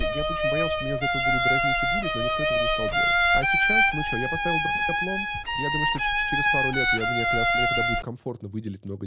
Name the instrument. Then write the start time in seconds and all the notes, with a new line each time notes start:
violin
0.00 D#5
1.00 F5
2.02 D#5
2.92 F5
3.42 G5
3.91 G#5
5.45 A#5
5.98 G#5
6.73 F#5
7.00 F5